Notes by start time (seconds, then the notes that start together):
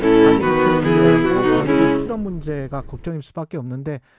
0.00 A2 C#4 E4 A4
0.40 D#3 B3 F#4 B4
0.83 E3 E4 G#4
1.24 B2 F#4
1.42 A3 D#4
1.65 C#3 G#3 C#4 E4